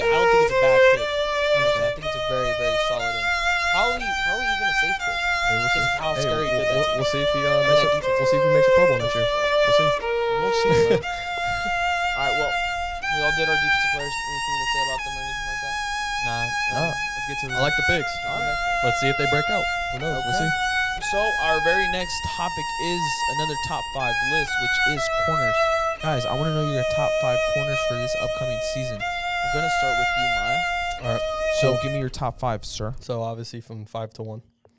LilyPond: \new Staff \with { instrumentName = "violin" } { \time 4/4 \tempo 4 = 60 ais'8 c''8 d''4 dis''4 f''4 | g''4 f''4 dis''4 d''4 | c''4 d''4 ais'4 f''4~ | f''4 g''4 ais''4 gis''4~ |
gis''4. fis''8 f''2 | fis''4 gis''4 ais''2 | gis''8 fis''8 e''4 dis''2~ | dis''4 f''2 dis''4 | }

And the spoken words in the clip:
I don't think it's a bad pick. You know what I'm saying? I think it's a very very solid and probably probably even a safe pick. I mean, we'll see. Because of how scary we'll, good that we'll, team We'll is. see if he uh, mean, makes that a, defense We'll see if he makes a Pro Bowl Oh, next for year. sure. We'll see. We'll see, bro. All right. Well, we all did our defensive players. Anything to say about them or anything like that? Nah. Uh, Nah. Let's get to the, I like the picks. to All the next thing. Let's see if they break out. Who knows? We'll Okay. see. So our very next topic is another top five list, which is corners. Guys, I want to know your top five corners for this upcoming season. I'm gonna start with you, Maya. All right. So Cool. give me your top five, sir. So obviously from five to one.